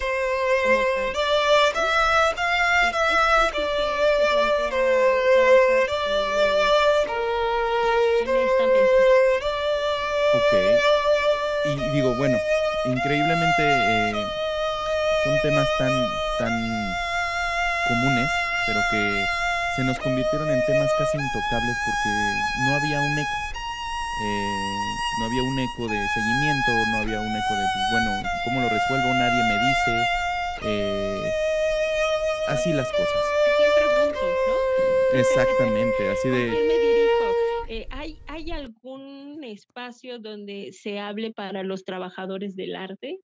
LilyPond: \new Staff \with { instrumentName = "violin" } { \time 4/4 \tempo 4 = 51 c''4 d''8 e''8 f''8 e''8 d''4 | c''4 d''4 ais'4 c''4 | d''2 dis''4 f''4 | dis''2 f''2~ |
f''4 dis''4 gis''2 | ais''2 gis''4 fis''4 | f''2 dis''2 | d''4 c''2 ais'4 | }